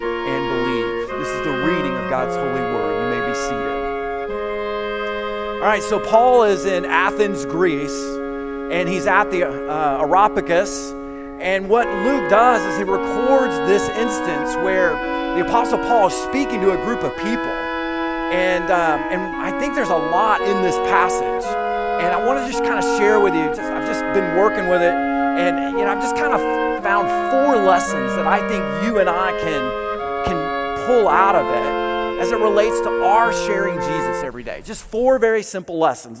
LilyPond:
<<
  \new Staff \with { instrumentName = "flute" } { \time 4/4 \tempo 4 = 56 cis''4 dis''4 f''2 | dis''2 f''2~ | f''2. cis''4 | fis''1 |
gis''2. fis''4 | f''4 fis''4 dis''4 f''4 | fis''4 f''4 dis''2 | f''2 cis''4 c''4 | }
  \new Staff \with { instrumentName = "oboe" } { \time 4/4 ais'4 c''4 cis''2 | c''2 cis''2~ | cis''2. gis'4 | cis''4. b'4 ais'8 b'4~ |
b'2 cis''2 | b'4 ais'4 gis'2 | ais'8 c''8 cis''2 c''4 | cis''4 c''4. ais'4 a'8 | }
  \new Staff \with { instrumentName = "clarinet" } { \time 4/4 f'4 fis'4 gis'2~ | gis'1~ | gis'2. f'8 dis'8 | cis'4 dis'4 e'4 fis'4 |
e'2. fis'4 | gis'4 cis'4 dis'4 cis'4~ | cis'8 dis'8 f'8 cis'8 ais'4 gis'4~ | gis'4 f'2. | }
  \new Staff \with { instrumentName = "bassoon" } { \time 4/4 ais4 gis8 fis8 f8 dis8 cis4 | gis2 cis'2~ | cis'2. b4 | ais4 b4 cis'4 dis'4 |
e'4. dis'8 cis'8 b8 ais4 | gis4 ais4 c'4 cis'4 | ais4 gis4 g4 gis4 | cis4 a4 ais4 f4 | }
>>